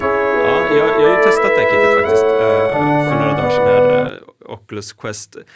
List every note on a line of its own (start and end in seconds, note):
0.00 0.34 C#4
0.00 2.70 E4
0.00 0.68 G#4
0.00 1.02 C#5
0.34 0.68 B3
0.68 1.71 A3
0.68 1.36 A4
1.03 1.36 D5
1.36 2.05 B4
1.36 2.04 E5
1.71 2.05 G#3
2.05 2.72 A3
2.05 2.73 C#5
2.05 4.09 F#5
2.71 3.40 D3
2.71 3.06 D4
2.71 4.09 D5
3.08 3.40 C#4
3.40 4.08 B3